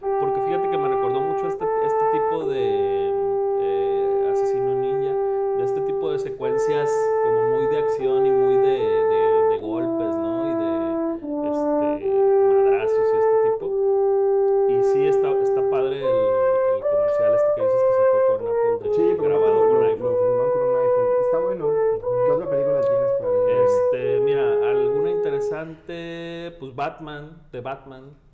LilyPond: \new Staff \with { instrumentName = "horn" } { \time 4/4 \tempo 4 = 75 g'2 a'4 g'4~ | g'1 | a'2 g'4 a'4 | e'2 d'4 g'4 |
a'4 g'2. | c''4 d''4 c''4 ais'8 gis'8 | a'4 b'2 a'8 b'8 | cis''4 b'4 gis'2 | }